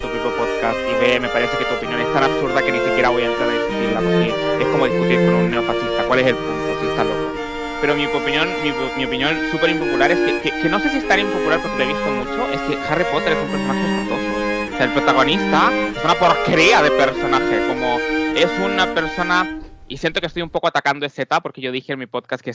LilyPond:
<<
  \new Staff \with { instrumentName = "violin" } { \time 4/4 \tempo 4 = 98 dis''2 f''4 dis''4 | f''4 d''4 dis''4 d''8 c''8~ | c''4 d''4 dis''2 | f''2. g''4 |
gis''4 g''4 gis''2 | f''2 ais''4 gis''4 | f''4 g''4 f''4 dis''4 | f''4 g''4 f''4 g''4 | }
  \new Staff \with { instrumentName = "violin" } { \time 4/4 ais'4 c''4 d''4 ais'4 | c''4 ais'4. a'8 ais'4 | a'4 ais'2.~ | ais'1~ |
ais'2 gis'4 c''4 | cis''2. c''4 | ais'4. c''8 d''4 c''4 | ais'1 | }
  \new Staff \with { instrumentName = "viola" } { \time 4/4 g'4. gis'4. g'4 | f'2 dis'8 f'8 g'4 | f'2 g'2 | d'2. dis'4 |
f'4 dis'2 gis'4~ | gis'4 ais'4 dis'2 | d'4 dis'4 ais'8 gis'8 g'4 | f'4 dis'4 ais4 dis'4 | }
  \new Staff \with { instrumentName = "cello" } { \time 4/4 dis'8 d'8 c'4 ais4 dis4 | a4 ais8 d'8 g8 f8 dis4 | f4 ais4 dis2 | ais2. dis'4 |
d'4 dis'4 c'4 gis4 | cis'4 ais8 gis8 g4 gis4 | ais4 g8 gis8 ais4 c'4 | d'4 dis'4 d'4 dis'4 | }
>>